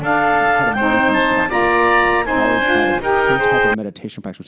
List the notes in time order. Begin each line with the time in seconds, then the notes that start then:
0.00 D4 A4 F5
0.73 C4 D#4 C5 G5
1.13 A5
1.48 A#3 F4 D5 A#5
2.24 C4 D#4 C5 G#5
2.60 D4 F4
3.00 D#4 G4 A#4 G5
3.37 G#4 C5